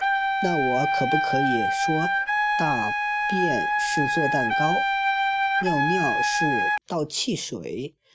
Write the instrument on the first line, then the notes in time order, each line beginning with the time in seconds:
trumpet
0.00 G5
2.26 G#5
4.50 G5
5.64 G#5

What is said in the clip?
那我可不可以说大便是做蛋糕，尿尿是倒汽水？